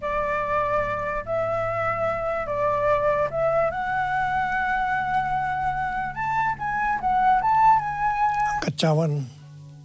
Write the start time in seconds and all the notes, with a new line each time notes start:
0.01 D5
1.25 E5
2.46 D5
3.30 E5
3.71 F#5
6.14 A5
6.58 G#5
7.00 F#5
7.41 A5
7.79 G#5